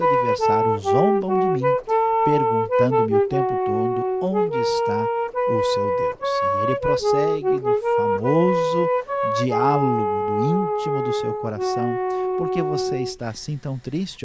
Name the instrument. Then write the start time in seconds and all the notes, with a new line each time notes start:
saxophone
0.00 B4
0.38 A4
0.82 G4
1.24 F#4
1.60 B4
1.86 A4
2.68 B4
2.89 A4
3.07 G4
3.27 F#4
4.30 G#4
4.49 A#4
5.33 B4
6.19 C#5
6.80 B4
6.99 G#4
7.39 F#4
7.61 G#4
7.80 A#4
8.22 B4
9.05 C#5
9.46 G#4
11.53 F#4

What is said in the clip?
adversários zombam de mim, perguntando-me o tempo todo onde está o o seu Deus. E ele prossegue no famoso diálogo do íntimo do seu coração. Por que você está assim tão triste,